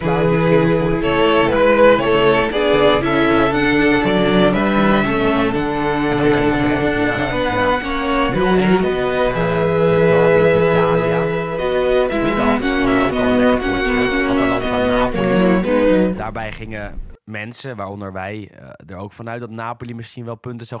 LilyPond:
<<
  \new Staff \with { instrumentName = "violin" } { \time 4/4 \tempo 4 = 119 b'2 cis''4 b'4 | cis''4 d''4 e''4 fis''4 | d''4 e''2 fis''4~ | fis''1~ |
fis''4. dis''4 e''4.~ | e''2. dis''4 | e''4 fis''8 e''8 dis''4 fis''4~ | fis''8 e''8 dis''4 cis''4 b'4 | }
  \new Staff \with { instrumentName = "violin" } { \time 4/4 gis'2 a'4 b'4 | a'4 gis'4 a'2~ | a'4 b'4 a'2~ | a'2~ a'8 b'4 cis''8~ |
cis''8 b'8 ais'8 b'2~ b'8~ | b'1~ | b'4 fis'2.~ | fis'2~ fis'8 e'8 dis'4 | }
  \new Staff \with { instrumentName = "viola" } { \time 4/4 e'1~ | e'4 d'4 e'4 d'4~ | d'2 cis'4 d'4~ | d'2.~ d'8 cis'8~ |
cis'8 fis'2 gis'4.~ | gis'2. fis'4 | e'8 b8 cis'4 b4 cis'8 b8 | cis'4 b4 ais4 b8 dis'8 | }
  \new Staff \with { instrumentName = "cello" } { \time 4/4 e2 a4 gis4 | a4 b4 cis'4 d'4 | fis4 g4 a4 d4~ | d4. d'4 b4 ais8~ |
ais8 fis4 b4 e4.~ | e2. b4 | gis4 ais4 b4 ais4~ | ais4 b4 fis4 gis8 fis8 | }
>>